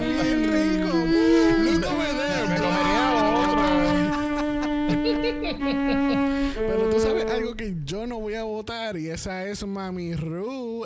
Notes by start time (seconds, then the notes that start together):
0.00 D#4
0.91 E4
1.89 D4
5.59 C#4
6.55 A3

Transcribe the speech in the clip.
bien rico. mm. Over there. Me comería otro. Pero tú sabes algo que yo no voy a votar y esa es Mami Ru